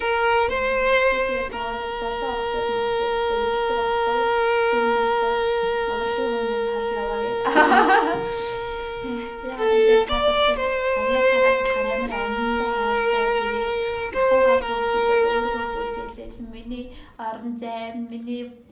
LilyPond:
\new Staff \with { instrumentName = "violin" } { \time 4/4 \tempo 4 = 119 ais'4 c''2 ais'4~ | ais'1~ | ais'1~ | ais'1~ |
ais'2. a'4 | d''4 c''2. | ais'1 | c''4 ais'2. | }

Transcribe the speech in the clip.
Аа. Би тэгээд нөгөө нэг залуу охтууд мохтуудтай хэлдэг байхгүй юу? Дүүнэртэй. Урлагийн хүнээс хол яваа гэд. Яагаад тэгэхээр цаадвал чи яг цагаад болохоор амар аминтай хайртай тэгээл ахуйгаа бүүцэлэл өөрийгөө бүүцэлэл миний орон зай миний